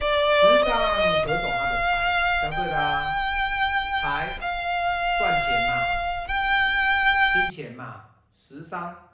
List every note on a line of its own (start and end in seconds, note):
0.00 0.62 D5
0.62 1.25 D#5
1.27 2.51 F5
2.51 4.38 G5
4.41 6.27 F5
6.27 7.50 G5